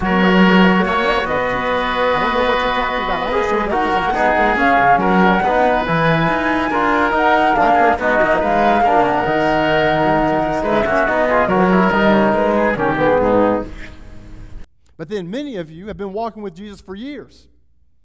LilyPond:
<<
  \new Staff \with { instrumentName = "flute" } { \time 4/4 \tempo 4 = 141 cis''2. dis''4~ | dis''1~ | dis''8. fis''2 f''4 fis''16~ | fis''4.~ fis''16 gis''2~ gis''16~ |
gis''8. fis''4 f''4 dis''4 f''16~ | f''4~ f''16 fis''2~ fis''8.~ | fis''4 e''4 dis''4 cis''4 | dis''8 cis''8 b'4 ais'8 gis'4. | }
  \new Staff \with { instrumentName = "oboe" } { \time 4/4 ais'2 cis''4 b'4~ | b'1~ | b'8. ais'4 gis'2 ais'16~ | ais'8. b'2. ais'16~ |
ais'2~ ais'16 gis'8 fis'4 b'16~ | b'8. ais'2.~ ais'16~ | ais'4 b'8 fis'4 gis'8 ais'4~ | ais'4. gis'8 g'4 dis'4 | }
  \new Staff \with { instrumentName = "trombone" } { \time 4/4 fis'1~ | fis'2.~ fis'8. gis'16~ | gis'8. fis'4 dis'4 cis'4~ cis'16~ | cis'8. dis'4 e'2 f'16~ |
f'8. dis'4 d'4 dis'4~ dis'16~ | dis'8. d'4 dis'2~ dis'16~ | dis'4. cis'8 dis'8 f'8 fis'8 e'8 | dis'2 cis'8 b4. | }
  \new Staff \with { instrumentName = "cello" } { \time 4/4 fis2 ais4 b4~ | b2.~ b8. ais16~ | ais16 gis8 dis'8 ais8 b8 gis8 cis'8 cis8 fis16~ | fis8. b4 e4 dis'4 d'16~ |
d'8. dis'4 ais4 b8 ais8 gis16~ | gis8. ais4 dis2~ dis16~ | dis4 gis8 ais8 b4 fis4 | g4 gis4 dis4 gis,4 | }
>>